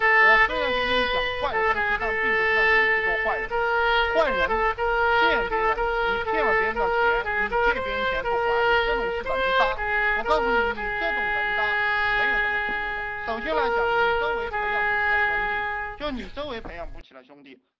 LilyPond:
\new Staff \with { instrumentName = "oboe" } { \time 4/4 \tempo 4 = 120 a'4 b'2 a'8 gis'8 | a'2. ais'4~ | ais'8 c''8 a'8 ais'4. a'8 ais'8~ | ais'8 a'4 ais'4 gis'8 ais'8 c''8~ |
c''8 ais'2 c''4 gis'8~ | gis'8 ais'4 gis'2~ gis'8~ | gis'2. ais'4~ | ais'4 gis'2. | }